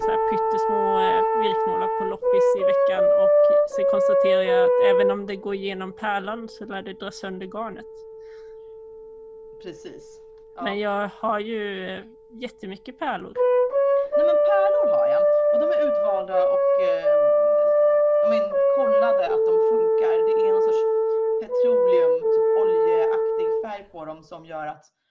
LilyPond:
\new Staff \with { instrumentName = "horn" } { \time 4/4 \tempo 4 = 81 a'2. b'8 cis''8 | d''4 cis''4 b'4 a'4~ | a'1~ | a'1~ |
a'2 b'8 cis''8 d''4~ | d''2 cis''4 d''4~ | d''4 cis''4 a'2~ | a'4 b'4 a'2 | }